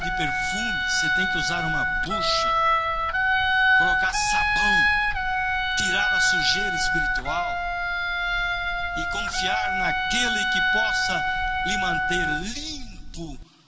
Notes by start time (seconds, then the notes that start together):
0.00 F#5
2.09 E5
3.12 F#5
4.13 G#5
5.14 F#5
7.24 F5
9.32 F#5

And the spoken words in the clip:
de perfume, você tem que usar uma bucha, colocar sabão, tirar a sujeira espiritual e confiar naquele que possa lhe manter limpo